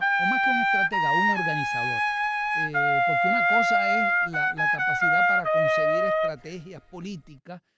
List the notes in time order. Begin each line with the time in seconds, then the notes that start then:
0.00 G5
0.91 A#5
1.35 G#5
2.73 F5
4.32 F#5
4.56 G#5
4.78 F#5
5.00 F5
5.44 D#5